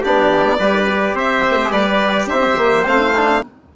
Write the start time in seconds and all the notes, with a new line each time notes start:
0.00 B3 D4 G4 D5
0.58 G3 G4 B4
1.13 C4 C5 E5
1.71 G3 B4 D5
2.28 C4 C5 E5
2.57 A#3
2.85 A3 C4 F5
3.15 D4